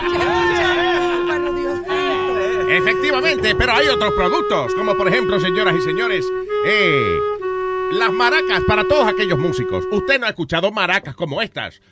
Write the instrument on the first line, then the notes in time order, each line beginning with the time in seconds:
clarinet
0.01 F4
1.85 F#4
3.70 G#4
4.63 F#4
6.46 G#4
7.38 F#4